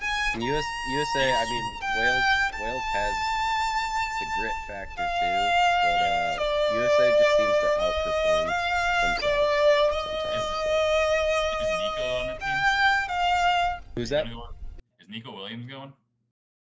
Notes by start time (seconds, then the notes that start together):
0.00 G#5
0.40 A#5
1.81 G5
2.52 A5
4.96 F5
6.37 D5
7.79 D#5
8.47 F5
9.21 D5
9.90 D#5
12.40 G5
13.08 F5